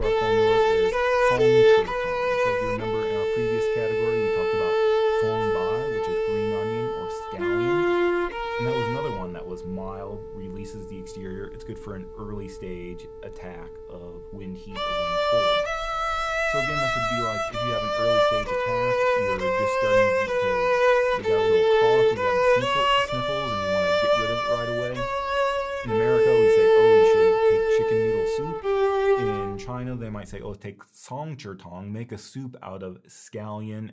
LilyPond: \new Staff \with { instrumentName = "violin" } { \time 4/4 \tempo 4 = 65 a'4 b'8 a'8 b'4 a'4~ | a'1 | f'4 ais'4 a'2~ | a'1 |
d''4 e''2 d''4 | b'4 c''4 b'4 a'4 | b'8 cis''8 d''2 cis''4 | a'2. g'4 | }